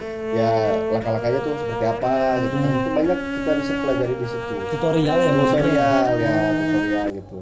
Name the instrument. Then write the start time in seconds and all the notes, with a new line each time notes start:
cello
0.00 A3
1.03 A#3
2.02 C4
3.05 C#4
4.05 A#3
5.07 C4
5.60 C#4
6.05 D#4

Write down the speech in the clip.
ya langkah-langkahnya tuh seperti apa gitu kan. Itu banyak kita bisa pelajari di situ. Tutorial ya maksudnya? Tutorial ya tutorial gitu.